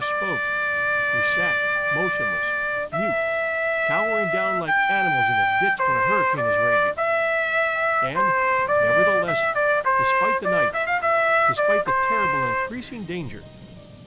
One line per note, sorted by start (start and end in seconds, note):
0.00 2.88 D5
2.92 4.65 E5
4.66 5.78 G5
5.78 6.36 C5
6.36 6.94 D5
6.97 8.12 E5
8.14 8.67 C5
8.67 9.25 D5
9.26 9.54 E5
9.54 9.83 D5
9.84 10.42 C5
10.44 10.73 D5
10.73 10.86 E5
10.86 11.01 F5
11.01 11.56 E5
11.56 11.85 D5
11.86 12.73 C5